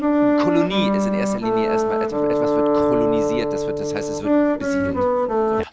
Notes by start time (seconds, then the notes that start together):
0.00 D4
0.69 G3
1.41 A3
2.10 D3
4.23 D4
4.59 C#4
4.93 B3
5.27 A3